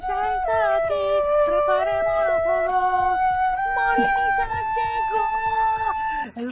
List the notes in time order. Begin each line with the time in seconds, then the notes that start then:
0.00 F#5
0.44 E5
0.89 D5
1.78 E5
2.67 F#5
3.55 G5
4.47 A5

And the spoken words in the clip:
ya está aquí. Preparémonos todos. Morini ya llegó. El